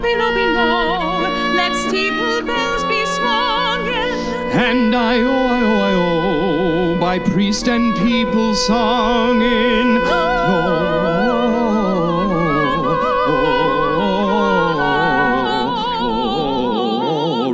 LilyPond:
\new Staff \with { instrumentName = "oboe" } { \time 4/4 \tempo 4 = 122 ais'2 cis''2 | dis''4 cis''2. | b'1~ | b'2.~ b'8 cis''8~ |
cis''8 b'2.~ b'8~ | b'1~ | b'4 cis''4 b'2~ | b'4 ais'4 fis'2 | }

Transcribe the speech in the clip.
below, below. Let steeple bells be swung. And I, oh, I, oh, I, oh by priest and people sung in